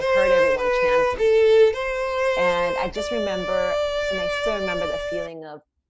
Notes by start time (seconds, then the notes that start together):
0.00 C5
0.57 B4
1.18 A4
1.73 C5
2.94 D5